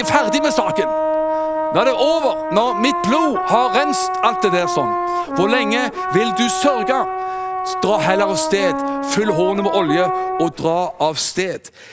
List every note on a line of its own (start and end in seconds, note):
0.00 2.64 D#4
2.65 3.31 F4
3.34 4.61 F#4
4.61 5.27 F4
5.27 5.93 C#4
5.94 7.89 F#4
7.89 8.55 D#4
8.55 9.21 C#4
9.24 9.55 D#4
9.55 9.86 E4
9.86 10.52 F#4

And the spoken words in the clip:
er ferdig med saken, når det er over, når mitt blod har renst alt det der sånn. Hvor lenge vil du sørge? Dra heller av sted. Fyll hårene med olje og dra av sted.